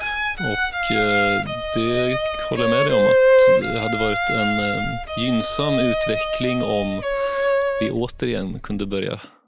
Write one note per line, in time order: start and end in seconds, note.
0.00 0.36 G#5
0.37 0.72 F#5
0.72 1.44 F5
1.46 2.54 D#5
2.56 2.90 C#5
2.90 3.61 C5
3.61 5.06 F5
5.06 7.02 D#5
7.02 7.92 C#5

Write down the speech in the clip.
och det håller jag med dig om att det hade varit en gynnsam utveckling om vi återigen kunde börja